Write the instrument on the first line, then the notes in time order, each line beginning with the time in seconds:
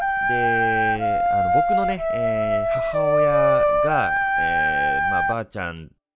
flute
0.00 G5
0.98 F5
1.97 E5
2.93 D5
3.88 G5